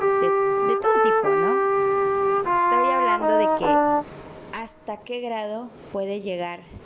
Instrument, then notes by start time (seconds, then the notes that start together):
trombone
0.00 G4
0.83 A4
1.23 G4
2.45 F4
3.20 D#4
3.64 D4